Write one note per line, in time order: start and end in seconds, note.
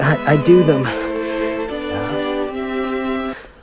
0.00 0.83 G#3
0.00 0.84 B3
0.00 0.85 B4
0.00 0.42 E5
0.42 0.84 D5
0.85 1.68 A3
0.85 1.68 E4
0.85 2.09 A4
0.85 1.68 C5
1.68 2.49 B3
1.68 2.48 D4
1.68 2.51 D5
2.09 3.34 G4
2.48 3.32 C4
2.48 3.34 E5